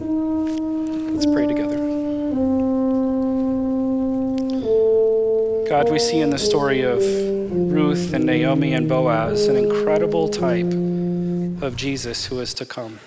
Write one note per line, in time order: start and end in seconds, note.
0.00 1.15 D#4
1.16 2.30 D4
2.30 4.61 C4
4.62 5.77 A3
5.77 6.35 A#3
6.38 6.92 G#3
6.92 7.49 G3
7.50 8.08 F3
8.08 9.23 D#3
9.24 10.37 G#3
10.37 11.53 F3